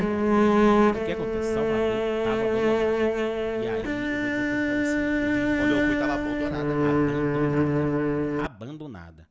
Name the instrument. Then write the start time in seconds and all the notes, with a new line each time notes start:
cello
0.00 G#3
0.94 A3
3.84 D4
6.51 D3